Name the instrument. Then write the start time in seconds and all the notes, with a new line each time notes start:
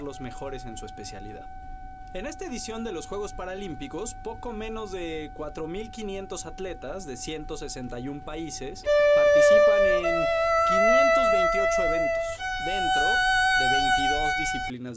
violin
0.00 F#5
8.85 D5
10.03 E5
12.37 F#5